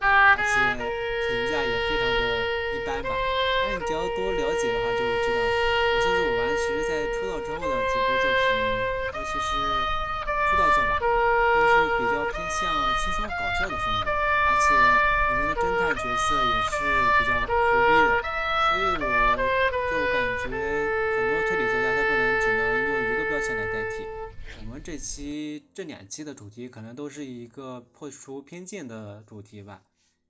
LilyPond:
\new Staff \with { instrumentName = "oboe" } { \time 4/4 \tempo 4 = 79 g'8 gis'8 ais'2. | c''4 ais'2.~ | ais'2 c''2 | dis''4. d''4 ais'4.~ |
ais'16 dis''4~ dis''16 f''8 dis''8 d''4.~ | d''8 ais'8 dis''4 d''4 ais'4 | e''4 d''8 c''8 b'4 a'4~ | a'1 | }